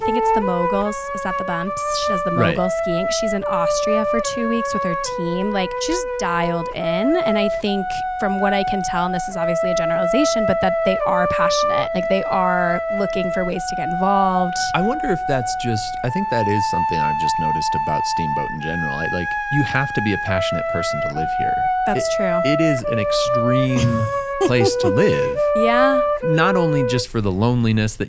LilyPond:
\new Staff \with { instrumentName = "flute" } { \time 4/4 \tempo 4 = 71 a'8 b'8 cis''4 d''4 e''4 | d''4 cis''4 b'2 | e''4 fis''2 e''4~ | e''4 d''4 e''2 |
fis''2. a''4~ | a''2 gis''2 | e''4 fis''4 e''4 d''4 | cis''4 b'4 d''4 b'4 | }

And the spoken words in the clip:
think it's the moguls. Is that the bumps? She does the Right. mogul skiing. She's in Austria for two weeks with her team. Like she's dialed in. And I think from what I can tell, and this is obviously a generalization, but that they are passionate. Like they are looking for ways to get involved. I wonder if that's just. I think that is something I've just noticed about Steamboat in general. I like you have to be a passionate person to live here. That's It- true. It is an extreme place to live. yeah. Not only just for the loneliness that